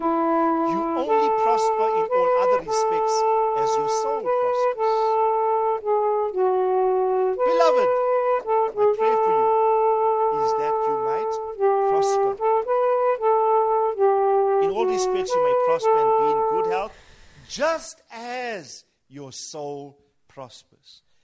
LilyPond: \new Staff \with { instrumentName = "saxophone" } { \time 4/4 \tempo 4 = 114 e'2 a'2 | b'4 a'2. | b'4 a'2 gis'4 | fis'2 b'2 |
a'8 gis'8 a'2.~ | a'2 g'4. a'8 | b'4 a'4. g'4. | fis'4 b'4 a'2 | }